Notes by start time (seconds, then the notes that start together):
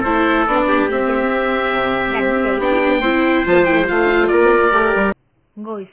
0.00 A3 E4 A4 C5
0.47 B3 D4 D5
0.67 G4
0.89 C4 E5
1.72 C3
2.19 C4
2.58 B3 D4 G5
3.00 C4 E4 C5
3.45 F3 F4 A5
3.65 E4 G5
3.86 A3 F4 F5
4.27 A#3 A#4 D5
4.71 A3 G4
4.95 G3